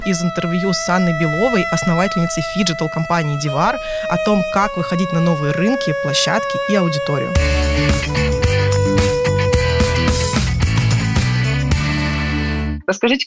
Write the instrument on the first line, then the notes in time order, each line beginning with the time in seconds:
violin
0.01 E5
3.46 D#5
4.59 C#5
8.08 B4